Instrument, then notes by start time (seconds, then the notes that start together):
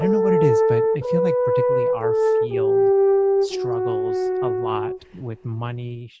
horn
0.00 A4
1.01 B4
2.00 A4
2.50 G4
3.50 F#4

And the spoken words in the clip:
don't know what it is, but I feel like particularly our field struggles a lot with money